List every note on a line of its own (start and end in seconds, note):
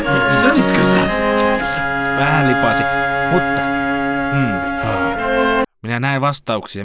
0.00 0.26 A#3
0.00 1.07 C#4
0.00 0.56 F4
0.00 0.53 C#5
0.26 0.52 G#3
0.53 1.07 F#3
0.53 1.06 A#4
0.53 1.58 D#5
1.06 1.58 G#3
1.06 1.60 C4
1.06 4.87 G#4
1.58 4.61 C#3
1.58 5.17 C#4
1.58 5.64 F5
4.65 5.14 C#4
4.89 5.16 A#4
5.14 5.64 A3
5.14 5.64 C4
5.14 5.64 C5